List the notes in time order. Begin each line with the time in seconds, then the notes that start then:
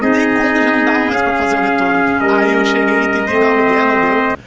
0.00 C4 D#4 G#4 D#5
1.10 C#4 F5
2.20 G3 A#4 D#5
3.27 A3 C4 C5